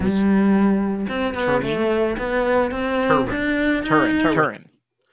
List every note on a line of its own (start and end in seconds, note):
0.00 1.06 G3
1.09 1.34 C4
1.34 1.61 B3
1.62 2.16 A3
2.18 2.71 B3
2.71 3.26 C4
3.30 3.83 D4
3.83 4.37 D#4